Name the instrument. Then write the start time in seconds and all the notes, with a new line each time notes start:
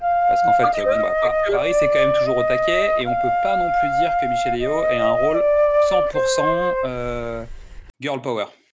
flute
0.00 F5
0.73 D#5
1.51 D5
2.25 D#5
3.04 F5
4.59 D#5
5.34 D5
6.13 C5